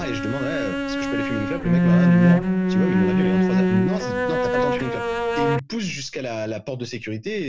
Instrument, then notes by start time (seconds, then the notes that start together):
cello
0.00 C#4
1.64 F3
2.41 F#3
3.99 B3
4.80 A#3